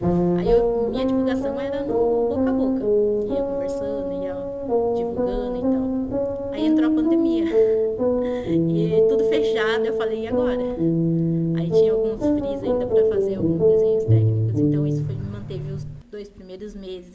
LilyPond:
\new Staff \with { instrumentName = "tuba" } { \time 4/4 \tempo 4 = 128 f4 ais4 c'4 cis'4 | ais4 c'4 gis4 cis'4~ | cis'2 ais4 b4 | c'4 cis'4 dis'4 e'4 |
a4 b4 e4 a4~ | a2 b4 e4~ | e4 a4 d'8 cis'8 b8 a8 | g8 e8 a4 a,4 d4 | }